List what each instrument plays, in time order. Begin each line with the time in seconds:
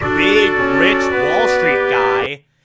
0.00 double bass D4, clarinet F#4, trumpet A4 D5
0.56 double bass C#4
1.10 double bass B3, trumpet B4
1.69 clarinet G4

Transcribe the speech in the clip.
big, rich Wall Street guy